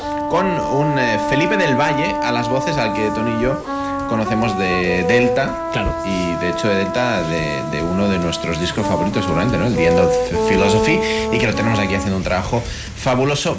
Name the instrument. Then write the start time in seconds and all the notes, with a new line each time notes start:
trombone
0.00 D4
3.65 C#4
4.24 F#4
4.83 B3
5.43 E4
8.80 D4
9.10 C#4
9.71 B3
10.30 A3
11.50 C#4